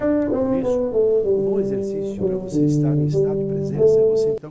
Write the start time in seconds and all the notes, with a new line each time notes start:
0.00 D4
0.32 C4
0.62 B3
0.92 A3
1.24 G3
2.20 F#3
2.51 D3
3.12 G3
3.77 A3